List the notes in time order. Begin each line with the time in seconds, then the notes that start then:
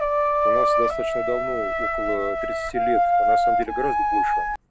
0.00 D5
0.89 E5
2.73 F5
3.66 G#5